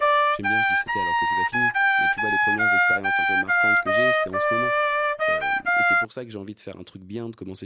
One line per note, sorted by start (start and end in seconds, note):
0.00 0.41 D5
0.43 0.86 G5
0.87 1.51 A#5
1.52 1.73 G#5
1.74 2.16 G5
2.16 2.57 G#5
2.57 3.01 F5
3.03 3.46 G5
3.47 3.85 F5
3.85 4.29 D#5
4.33 5.18 D5
5.18 5.40 D#5
5.40 5.62 G5
5.65 6.05 F5